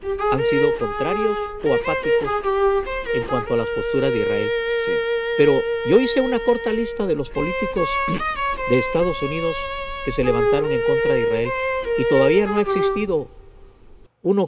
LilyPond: \new Staff \with { instrumentName = "viola" } { \time 4/4 \tempo 4 = 147 g'8 gis'8 ais'4 gis'2 | ais'8 c''8 ais'8 gis'8 g'4 c''8 ais'8 | gis'8 ais'2.~ ais'8~ | ais'1~ |
ais'2 c''4 cis''4 | dis''8 cis''8 c''4 cis''2~ | cis''4 gis'4 ais'2 | c''4 ais'4. gis'8 g'4 | }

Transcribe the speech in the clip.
han sido contrarios o apáticos en cuanto a las posturas de Israel. Sí. Pero yo hice una corta lista de los políticos de Estados Unidos que se levantaron en contra de Israel y todavía no ha existido uno